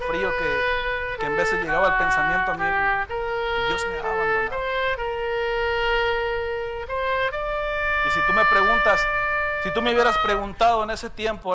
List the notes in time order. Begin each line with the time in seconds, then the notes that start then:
0.00 B4
1.18 A4
1.66 F#4
2.57 G4
3.09 A#4
4.03 A4
4.51 C5
4.97 A#4
6.88 C5
7.31 D5
9.94 D#5